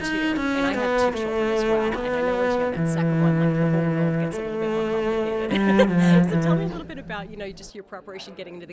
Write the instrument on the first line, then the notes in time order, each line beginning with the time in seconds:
cello
0.00 D#4
0.36 C#4
0.74 B3
1.13 A3
1.94 B3
2.75 E3
4.31 A3
5.49 G3
5.88 F3
6.30 E3